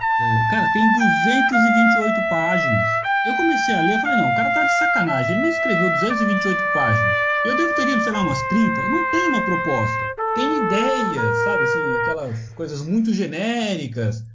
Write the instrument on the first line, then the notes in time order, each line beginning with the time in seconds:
trumpet
0.00 A5
0.99 G5
1.52 F5
2.02 E5
3.03 G5
4.04 F5
5.07 E5
6.09 D5
8.13 C5
10.17 A4
11.16 A#4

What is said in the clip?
é, cara, tem 228 páginas. Eu comecei a ler, eu falei, não, o cara tá de sacanagem, ele não escreveu 228 páginas. Eu devo ter ido, sei lá, umas 30. Não tem uma proposta. Tem ideias, sabe? Assim, aquelas coisas muito genéricas.